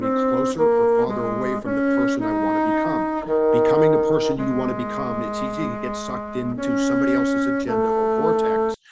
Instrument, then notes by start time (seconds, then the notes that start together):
bassoon
0.00 C4
0.57 A#3
1.07 G#3
1.64 C#4
2.19 D#4
3.25 D#3
4.37 G#3
6.56 C#4
7.67 A3